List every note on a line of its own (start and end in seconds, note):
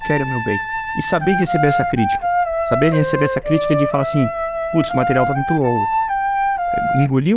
0.00 1.20 A5
1.20 1.44 G5
1.45 1.94 F5
1.96 2.20 G5
2.21 2.44 F5
2.44 2.91 E5
2.91 3.40 C5
3.43 3.91 D5
3.91 4.88 E5
4.88 5.34 F5
5.34 5.59 G5
5.63 6.08 A5
6.08 6.57 G5
6.57 7.06 F5